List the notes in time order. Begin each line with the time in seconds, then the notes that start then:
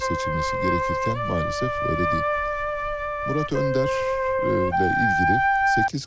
0.00 C5
1.14 D5
3.53 C5
4.71 G5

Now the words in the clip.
seçilmesi gerekirken maalesef öyle değil. Murat Önder ile ilgili 8